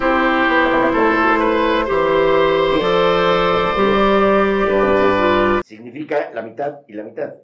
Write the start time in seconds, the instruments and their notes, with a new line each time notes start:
0.00 bassoon C4, clarinet E4, oboe G4, flute C5
0.47 bassoon B3
0.93 bassoon A3, oboe A4
1.39 oboe B4
1.85 bassoon E3, clarinet G4, oboe C5
2.79 bassoon F3, clarinet A4, flute D5
3.75 bassoon G3, clarinet G4
4.68 bassoon G2, oboe B4
5.17 clarinet F4